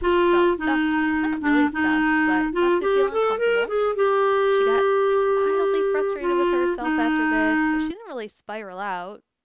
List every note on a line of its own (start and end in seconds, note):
0.01 0.57 F4
0.57 1.41 D#4
1.41 1.69 D4
1.72 2.52 D#4
2.52 2.81 F4
2.81 3.09 G4
3.11 3.38 A4
3.38 3.66 A#4
3.67 3.95 G#4
3.95 6.20 G4
6.20 6.76 F4
6.81 7.91 D#4